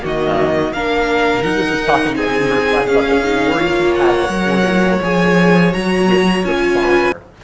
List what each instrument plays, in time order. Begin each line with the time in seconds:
0.00 cello D#3, viola A#3, violin F#4 D#5
0.72 cello A#3, viola D4, violin A#4 F5
1.43 viola D#4, cello D#4, violin F#5
2.15 cello C4, violin G#4 G#5
2.86 cello C#4, viola C#4, violin F5
3.23 viola D#4
3.56 cello A#3, viola F4, violin C#5
3.94 violin F#5
4.28 cello F#3, viola A#4
5.01 cello F3, viola G#4, violin G#5
5.71 cello F#3, viola F#4, violin A#5
6.43 cello C#4, viola F4, violin G#5
6.81 violin B4